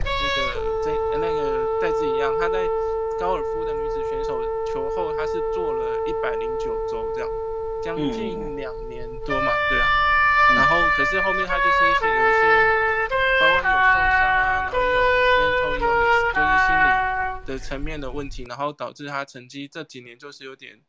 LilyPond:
\new Staff \with { instrumentName = "oboe" } { \time 4/4 \tempo 4 = 110 cis''4 a'2.~ | a'1~ | a'1~ | a'1~ |
a'4 d''2.~ | d''4 cis''4 a'2 | c''4 fis'2 b'4~ | b'4 ais'4 fis'2 | }